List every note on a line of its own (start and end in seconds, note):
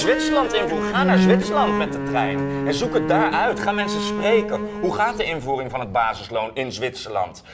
0.00 0.44 D#4
0.44 0.68 A#3
0.71 0.94 G#3
0.94 1.41 F#3
1.44 1.86 G#3
1.86 2.80 C#3
2.83 3.30 D#3
3.30 5.19 G#3